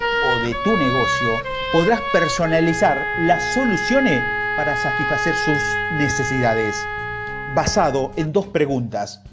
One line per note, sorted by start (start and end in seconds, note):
0.00 0.47 A#4
0.51 1.44 C#5
1.44 1.92 C5
1.92 2.40 C#5
2.41 8.27 G#4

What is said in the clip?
o de tu negocio, podrás personalizar las soluciones para satisfacer sus necesidades. Basado en dos preguntas.